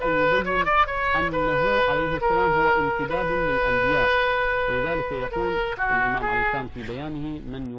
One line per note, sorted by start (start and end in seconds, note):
0.00 0.44 B4
0.44 0.65 C#5
0.65 0.86 D5
0.86 1.31 C#5
1.32 2.21 B4
2.21 3.09 A#4
3.09 5.31 B4
5.31 5.76 A#4
5.77 6.21 F#4
6.21 6.65 G#4